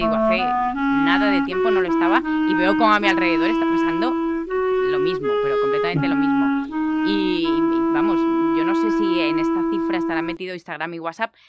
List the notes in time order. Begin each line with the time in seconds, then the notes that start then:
0.00 A3
0.37 B3
0.73 C#4
1.48 F#4
1.84 E4
2.21 D#4
3.00 E4
4.46 F#4
5.20 G#4
5.92 C#4
6.68 D#4
7.40 E4